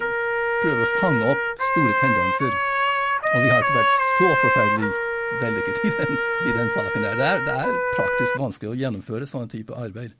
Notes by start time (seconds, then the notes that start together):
0.00 A#4
1.59 C5
2.39 C#5
3.22 D#5
3.61 C#5
3.97 C5
4.81 A#4
7.62 B4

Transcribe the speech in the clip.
prøver å fange opp store tendenser. Og vi har ikke vært så forferdelig vellykket i den, i den saken der. Det er, det er praktisk vanskelig å gjennomføre sånn type arbeid.